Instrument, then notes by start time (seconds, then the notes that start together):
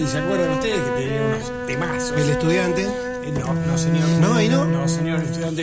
cello
0.00 C4
0.68 B3
1.06 A3
1.40 B3
3.44 E3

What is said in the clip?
si se acuerdan ustedes, que tenía unos temazos. El estudiante. Eh, no, no, señor. No, ahí no. No, señor, el estudiante